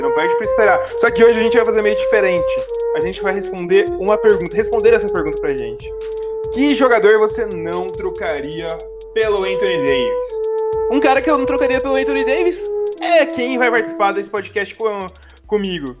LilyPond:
\new Staff \with { instrumentName = "horn" } { \time 4/4 \tempo 4 = 134 ais'4 c''4 ais'2 | c''2 ais'4 gis'8 fis'8 | f'4 ais'4 gis'2~ | gis'4 a'2.~ |
a'1~ | a'4 b'2 a'4~ | a'4 b'4. a'4. | gis'4 e'2. | }